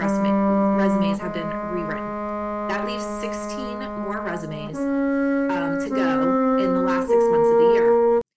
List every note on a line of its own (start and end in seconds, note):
0.00 1.18 G3
1.18 4.71 G#3
4.71 5.89 C#4
5.89 7.06 C4
7.06 8.21 A#3